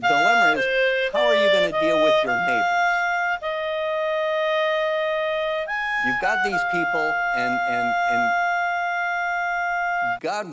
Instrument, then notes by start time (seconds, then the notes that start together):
clarinet
0.02 F5
0.55 C5
1.12 D5
1.71 D#5
2.26 F5
3.41 D#5
5.67 G#5
6.21 F#5
6.50 F5